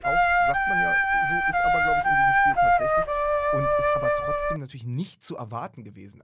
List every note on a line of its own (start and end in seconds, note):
0.03 0.53 F5
0.53 1.52 G5
1.52 2.03 F5
2.03 2.54 G5
2.55 2.79 F5
2.79 3.04 D#5
3.06 4.56 D5